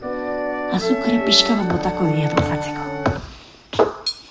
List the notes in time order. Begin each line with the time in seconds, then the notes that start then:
0.00 B3 D4 F#4 D5
0.78 A3 C#4 A4 E5
1.18 G3
1.58 F#3 D4 F#5
2.00 E3
2.36 D3
2.78 C#4